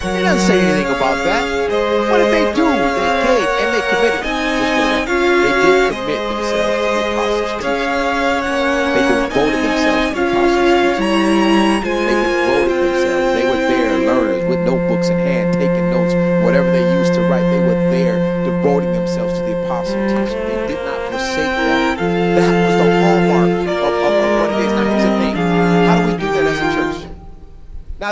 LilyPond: <<
  \new Staff \with { instrumentName = "violin" } { \time 4/4 \tempo 4 = 71 fis''4 f''4 dis''4 f''4 | fis''4 gis''4 f''4 dis''4~ | dis''4 f''4 fis''4 gis''4 | f''4 ais''4 gis''4 g''4~ |
g''4 a''2.~ | a''1~ | a''4 g''4 f''2 | d''4 dis''4 f''4 g''4 | }
  \new Staff \with { instrumentName = "violin" } { \time 4/4 cis''2 c''4 cis''4~ | cis''4 dis''4 cis''4 c''4~ | c''4 cis''2 dis''4 | cis''2 c''2~ |
c''1~ | c''1~ | c''4. ais'8 a'2 | ais'2 gis'4 g'8 f'8 | }
  \new Staff \with { instrumentName = "viola" } { \time 4/4 ais'4 gis'2. | ais'4 dis'4 f'8 fis'8 gis'4~ | gis'2 cis'4 dis'4 | f'4 e'4 f'2 |
e'4 f'2.~ | f'1~ | f'4. e'8 f'2~ | f'4 ais8 c'8 d'4 dis'4 | }
  \new Staff \with { instrumentName = "cello" } { \time 4/4 fis4 cis'4 gis4 cis'8 c'8 | ais4 c'4 cis'4 gis4~ | gis4 cis'4 ais4 c'4 | cis'4 g4 gis8 ais8 c'4~ |
c'4 f2.~ | f2.~ f8 g8 | a8 ais8 c'4 f2 | ais8 gis8 g4 f4 dis4 | }
>>